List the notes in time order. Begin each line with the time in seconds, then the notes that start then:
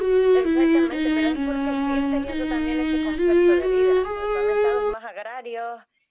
0.00 F#4
0.44 E4
0.92 D#4
1.35 C#4
2.28 D#4
3.18 F4
3.61 F#4
4.04 G#4